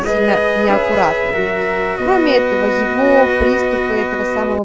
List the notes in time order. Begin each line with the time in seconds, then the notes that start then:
0.00 G#3 B4 D#5
0.06 G#4
0.68 C#4 E5
1.32 F#3 F#4 A#4
1.97 B3 B4 D#5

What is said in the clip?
сильно неаккуратный. Кроме этого, его приступы этого самого